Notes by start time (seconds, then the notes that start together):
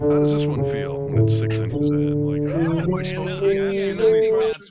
0.00 D3
0.55 C#3
1.13 A2
1.72 D3
2.53 E3
2.86 F#3
3.39 G3
3.98 A3